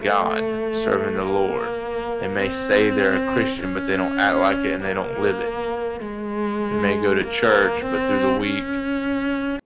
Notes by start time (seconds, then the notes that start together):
0.00 A3
1.20 A#3
2.38 C4
3.59 C#4
4.79 A#3
6.00 G#3
7.23 A#3
7.82 C4
8.41 C#4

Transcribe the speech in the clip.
God, serving the Lord. They may say they're a Christian, but they don't act like it and they don't live it. They may go to church, but through the week,